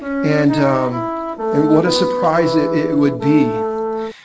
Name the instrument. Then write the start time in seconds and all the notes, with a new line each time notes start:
bassoon
0.00 C#4
0.47 D#4
0.91 E4
1.37 A3
1.83 B3
2.30 E3
3.19 A3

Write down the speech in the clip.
And, um, and what a surprise it, it would be.